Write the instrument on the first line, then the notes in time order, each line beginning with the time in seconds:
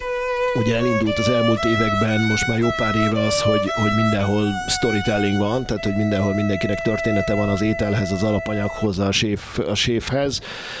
violin
0.00 B4
0.78 C#5
1.06 D5
1.57 E5
2.07 F#5
2.62 E5
3.14 D5
3.65 E5
4.19 F#5
5.76 E5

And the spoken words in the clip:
Ugye elindult az elmúlt években, most már jó pár éve az, hogy, hogy mindenhol storytelling van, tehát hogy mindenhol mindenkinek története van az ételhez, az alapanyaghoz, a, séf, a séfhez.